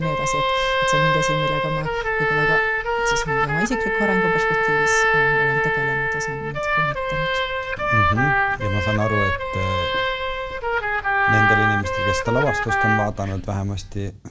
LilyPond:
\new Staff \with { instrumentName = "oboe" } { \time 4/4 \tempo 4 = 147 c''1~ | c''8 ais'8 a'2 ais'4 | a'8 gis'8 a'2.~ | a'1 |
d''4 c''2 d''4 | g'4 c''4 cis''4 c''4~ | c''2 ais'8 gis'8 g'4~ | g'4 c''4 ais'8 gis'8 g'4 | }